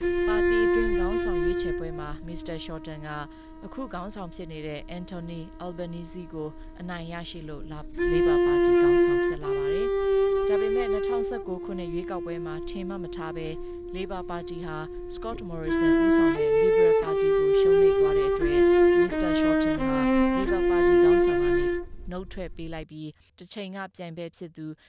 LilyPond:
\new Staff \with { instrumentName = "viola" } { \time 4/4 \tempo 4 = 88 f'2. dis'4~ | dis'1~ | dis'2.~ dis'8. f'16~ | f'4.~ f'16 g'2~ g'16~ |
g'8. f'2.~ f'16~ | f'2. e'4 | a'4 g'2 f'4 | dis'4 c'4 f'2 | }